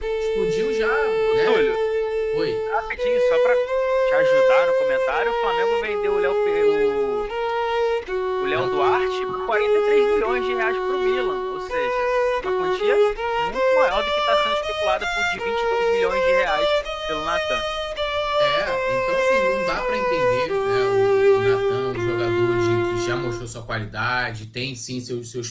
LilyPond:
\new Staff \with { instrumentName = "violin" } { \time 4/4 \tempo 4 = 82 a'1 | b'4 c''2 ais'4 | gis'2 ais'4 fis'4~ | fis'4 gis'4 fis'2 |
b'4 fis'8 gis'8 ais'8 c''8 d''4 | dis''8 f''8 ais'4 c''8 d''8 dis''4~ | dis''8 d''4 c''4. b'4 | g'2 f'2 | }